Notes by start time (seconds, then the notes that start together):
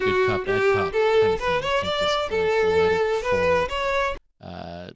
0.00 F#4
0.46 G4
0.92 A4
1.39 B4
1.62 C#5
1.83 D5
2.30 A4
3.22 B4
3.68 C#5